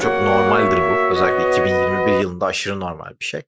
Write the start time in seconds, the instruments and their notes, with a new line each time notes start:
0.00 double bass A#3, horn F#4, saxophone C#5, trumpet F#5
0.58 trumpet E5
1.13 double bass B3, trumpet D#5
1.69 saxophone B4